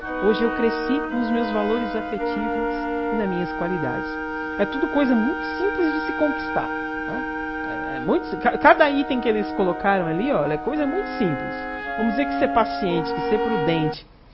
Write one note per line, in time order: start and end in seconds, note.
0.00 0.55 B3
0.00 2.15 D#4
0.00 1.07 F#4
0.00 1.10 D#5
0.55 1.08 A#3
1.08 2.16 G#3
1.08 2.17 B4
1.08 3.23 F5
2.15 3.25 A#3
2.15 3.22 D4
2.15 10.74 A#4
3.23 8.60 D#3
3.23 11.80 D#4
3.23 8.05 G5
8.07 11.82 F#5
8.60 10.73 D#4
10.73 11.81 C4
10.73 12.88 G#4
11.83 13.94 C#4
11.83 12.87 C#4
11.83 12.89 F5
12.87 13.94 A#3
12.87 13.94 A#4
12.87 13.94 F#5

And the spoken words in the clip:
Hoje eu cresci nos meus valores afetivos e nas minhas qualidades. É tudo coisa muito simples de se conquistar. Né? É, é muito, cada item que eles colocaram ali, ó, é coisa muito simples. Vamos dizer que ser paciente, que ser prudente,